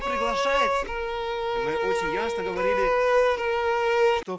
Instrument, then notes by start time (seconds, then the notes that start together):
violin
0.00 C#5
0.87 A#4
2.55 B4
3.37 A#4